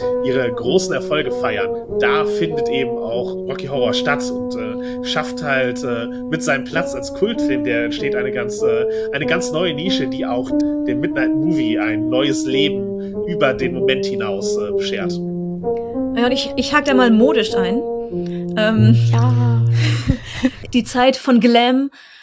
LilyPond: \new Staff \with { instrumentName = "tuba" } { \time 4/4 \tempo 4 = 96 b4 fis4 b8 ais8 gis4 | ais4 fis4 b2~ | b2~ b8. cis'4 d'16~ | d'8. gis4 a4 b4 c'16~ |
c'8. d'4 dis'2~ dis'16 | g4 gis8. f16 g4 gis8 g8 | f4 ais8 c'8 cis'4 g8 a8 | ais4 f4 ais,2 | }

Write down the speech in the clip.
ihre großen Erfolge feiern, da findet eben auch Rocky Horror statt und äh, schafft halt äh, mit seinem Platz als Kultfilm, der entsteht eine ganz, äh, eine ganz neue Nische, die auch dem Midnight Movie ein neues Leben über den Moment hinaus äh, beschert. Ja, und ich, ich hake da mal modisch ein. Ähm, ja. die Zeit von Glam